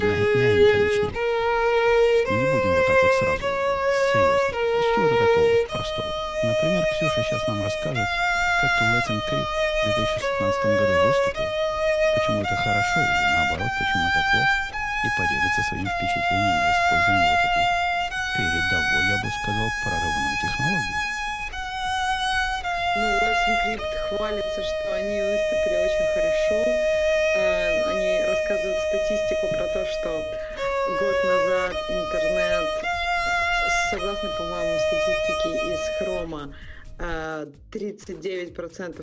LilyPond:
\new Staff \with { instrumentName = "violin" } { \time 4/4 \tempo 4 = 53 gis'4 ais'4 c''4 cis''4 | ais'4 dis''2 f''4 | dis''4 cis''4 dis''4 f''4 | g''4 gis''4 f''2 |
fis''4 gis''2 fis''4 | f''4 dis''2.~ | dis''2. cis''4 | dis''4 f''4 dis''2 | }